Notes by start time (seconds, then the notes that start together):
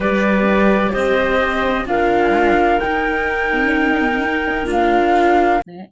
0.00 G3 G4 B4 D5
0.92 C4 C5 D#5
1.85 D4 F4 A#4 F5
2.79 D#4 G5
4.65 D4 F4
4.71 F5